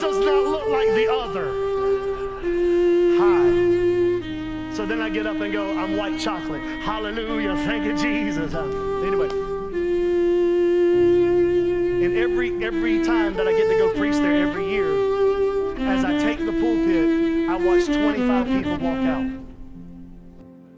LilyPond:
\new Staff \with { instrumentName = "viola" } { \time 4/4 \tempo 4 = 99 g'4 a'4 g'2 | f'2. dis'4~ | dis'1 | d'2 g'2 |
f'1~ | f'4 e'4 a'4 d'4 | g'2 c'8 d'8 e'4~ | e'4 f'8 d'8 b8 c'16 d'16 c'4 | }